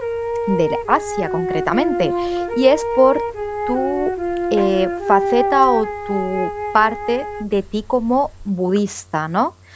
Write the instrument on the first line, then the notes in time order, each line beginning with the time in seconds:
flute
0.00 A#4
0.84 G#4
1.23 F#4
1.68 F4
2.48 A#4
3.34 G#4
3.74 F#4
4.16 F4
4.99 G4
5.82 G#4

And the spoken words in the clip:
de Asia concretamente, y es por tu eh, faceta o tu parte de ti como budista, ¿no?